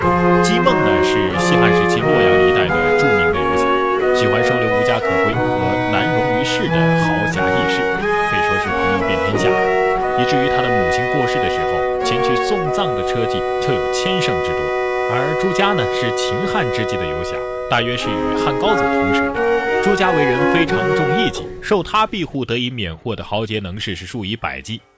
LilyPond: <<
  \new Staff \with { instrumentName = "trumpet" } { \time 4/4 \tempo 4 = 90 c''2 d''4 dis''4 | f''4 cis''4 dis''4. e''8 | fis''2 gis''4 fis''4 | gis''4 fis''8 e''8 dis''8 e''8 dis''4~ |
dis''2 cis''4 dis''4~ | dis''1~ | dis''1 | f''4 fis''4 gis''4 fis''4 | }
  \new Staff \with { instrumentName = "viola" } { \time 4/4 gis'4 fis'4 gis'4 fis'4 | gis'4 fis'2 b'8 ais'8 | b'2. ais'4 | dis''4 cis''8 b'8 ais'4 b'4~ |
b'2 cis''4 b'4~ | b'1~ | b'2. gis'4~ | gis'4 ais'4 b'4 ais'4 | }
  \new Staff \with { instrumentName = "saxophone" } { \time 4/4 f'4 dis'4 f'4 ais4 | b4 cis'4 b8 ais8 b8 cis'8 | dis'2 e'8 dis'8 cis'4 | gis'4 cis'4 fis'2~ |
fis'1~ | fis'1~ | fis'2. dis'4 | cis'4. fis'4 f'8 fis'4 | }
  \new Staff \with { instrumentName = "double bass" } { \time 4/4 f4 fis4 f4 dis4 | gis4 ais4 b2 | b,4 b4 e4 fis4 | gis4 ais4 fis4 b4~ |
b2 ais4 b4~ | b1~ | b2. c'4 | cis'4 ais8 dis'8 b8 cis'8 fis4 | }
>>